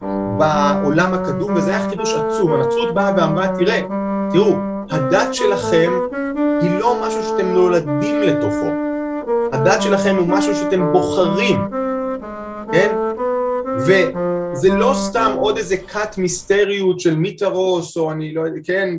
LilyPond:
\new Staff \with { instrumentName = "bassoon" } { \time 4/4 \tempo 4 = 123 g,4 g4 fis4 g4 | a4 ais4 g4 fis4 | g2 c'4 b8 a8 | b8 cis'8 d'4 a2 |
d'2. ais8 a8 | g4 d'4 d4 g4 | c'4 gis4 a4 b4 | c'4 f4 g4 c4 | }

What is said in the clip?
בעולם הקדום, וזה היה חידוש עצום. הנצרות באה ואמרה, תראה, תראו, הדת שלכם היא לא משהו שאתם נולדים לתוכו. הדת שלכם הוא משהו שאתם בוחרים, כן? וזה לא סתם עוד איזה כת מיסטריות של מיטרוס, או אני לא יודע, כן?